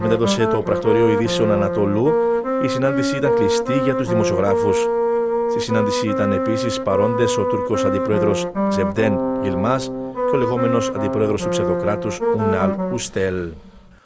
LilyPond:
\new Staff \with { instrumentName = "bassoon" } { \time 4/4 \tempo 4 = 148 f8 g8 a8 f8 ais4 f4~ | f4 ais4 c'4 cis'4 | ais4 c'4 f4 ais4~ | ais2 b4 c'4~ |
c'4 b2 c'4 | f4 g4 c2~ | c4 b4 c'4 c4 | f2 ais8 a8 g8 fis8 | }